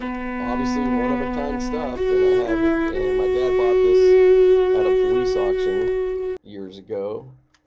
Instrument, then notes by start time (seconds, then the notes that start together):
viola
0.00 B3
1.96 F#4
2.45 E4
2.94 F#4